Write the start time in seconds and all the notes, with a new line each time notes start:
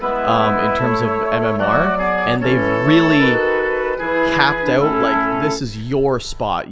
0.00 G#3 B3 E4 B4
0.77 A3 C#5
1.58 F#3 F#4 D5
1.98 B3 G#4
2.39 E3 C#4 A4 C#5
2.80 A3
3.17 D#3 F#4 B4
3.98 E3 E4 G#4
4.61 D4
4.77 A2 C#4 E4 A4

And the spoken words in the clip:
um in terms of MMR and they've really capped out like this is your spot.